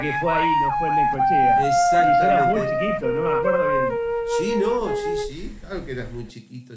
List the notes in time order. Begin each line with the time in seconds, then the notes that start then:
0.00 G#5
0.24 A#5
0.69 G#5
1.17 G5
1.62 F5
2.53 D#5
3.01 A#4
3.43 C5
3.89 A#4
4.84 G#4